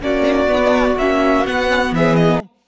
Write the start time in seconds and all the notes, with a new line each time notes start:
0.00 A#3 C#4 F#4 D5
0.47 B3
0.96 A#3 C#4 E5
1.46 B3 F#5
1.91 E3 G#4 E5
2.15 D#5